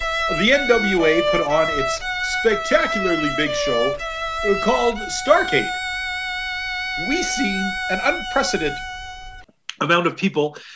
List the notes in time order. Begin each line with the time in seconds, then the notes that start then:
0.00 E5
0.51 F#5
0.99 D5
1.49 E5
2.01 F#5
2.49 E5
3.46 D5
3.99 E5
4.95 F#5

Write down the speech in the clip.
the NWA put on its spectacularly big show uh, called Starcade. We seen an unprecedented amount of people